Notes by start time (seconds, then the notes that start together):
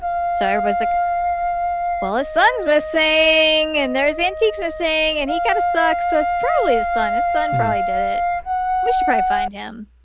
0.00 F5
2.11 D#5
5.26 F5
8.43 F#5